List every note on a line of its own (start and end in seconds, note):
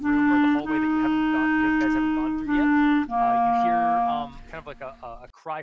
0.00 0.61 D4
0.62 2.44 D#4
2.44 3.06 D4
3.07 4.29 A#3